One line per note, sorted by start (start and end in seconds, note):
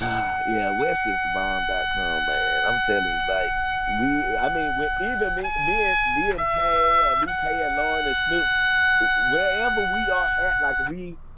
0.00 5.43 F#5
5.43 6.33 G#5
6.37 7.26 E5
7.26 10.90 F#5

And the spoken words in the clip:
yeah, westisthebomb.com, man. I'm telling you, like we I mean with either me me and me and Pay or me Pay and Lauren and Snoop, wherever we are at, like we